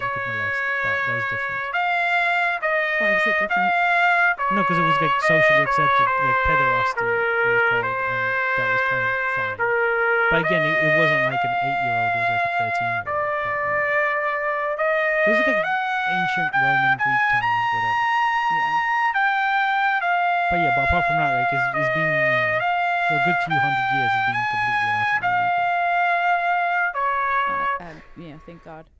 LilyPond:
\new Staff \with { instrumentName = "trumpet" } { \time 4/4 \tempo 4 = 69 cis''2 f''4 dis''4 | f''4 cis''4 dis''8 cis''8 c''4 | ais'4 c''2 ais'4 | dis''4 f''2 d''4~ |
d''4 dis''4 fis''4 g''8 gis''8 | ais''2 g''4 f''4~ | f''4 dis''4 f''4 g''4 | gis''4 f''2 cis''4 | }